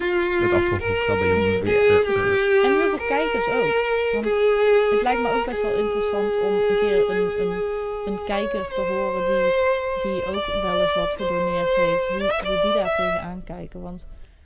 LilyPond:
\new Staff \with { instrumentName = "violin" } { \time 4/4 \tempo 4 = 145 f'2 ais'2 | gis'4 g'2~ g'16 ais'8.~ | ais'2~ ais'16 gis'4.~ gis'16~ | gis'16 ais'4 gis'2~ gis'8.~ |
gis'1 | cis''4 c''2.~ | c''4 d''2 c''4~ | c''4. d''16 e''16 d''4 e''4 | }